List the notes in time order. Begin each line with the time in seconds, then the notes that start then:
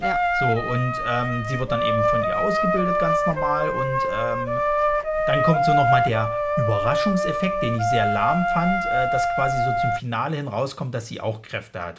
0.01 F5
0.55 D#5
1.67 D5
2.21 D#5
2.77 D5
3.35 C5
4.46 D5
5.03 D#5
5.53 F5
6.11 D5
7.78 F5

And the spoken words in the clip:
Ja. So, und ähm, sie wird dann eben von ihr ausgebildet, ganz normal. Und ähm, dann kommt so nochmal der Überraschungseffekt, den ich sehr lahm fand, äh, dass quasi so zum Finale hin rauskommt, dass sie auch Kräfte hat.